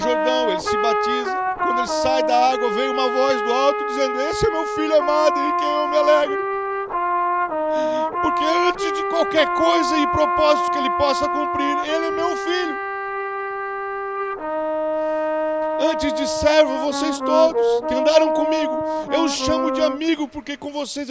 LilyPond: \new Staff \with { instrumentName = "trombone" } { \time 4/4 \tempo 4 = 96 dis'4 gis'4 fis'8 f'8 dis'4 | gis'1 | f'2 g'4 f'4 | dis'4 f'4 g'4 f'4~ |
f'2. g'4~ | g'2. dis'4~ | dis'2. cis'8 c'8 | ais8 dis'2 cis'8 c'4 | }